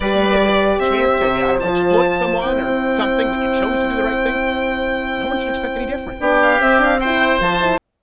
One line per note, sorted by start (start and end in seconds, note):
0.00 0.79 G3
0.00 1.61 G4
0.00 0.80 B4
0.00 0.79 D5
0.79 1.19 C4
0.79 6.19 C5
0.79 1.59 E5
1.20 1.60 C3
1.59 2.42 F3
1.59 2.40 F4
1.59 2.39 A5
2.40 6.20 C4
2.40 6.19 E4
2.40 6.40 G5
6.19 6.60 B3
6.19 6.59 D4
6.19 6.99 G4
6.42 6.61 F5
6.59 6.78 C4
6.59 7.40 C4
6.59 6.81 E5
6.78 6.98 D4
6.78 7.00 F5
7.00 7.40 E4
7.00 7.78 C5
7.00 7.40 G5
7.40 7.78 F3
7.40 7.60 F4
7.40 7.78 A5
7.60 7.78 E4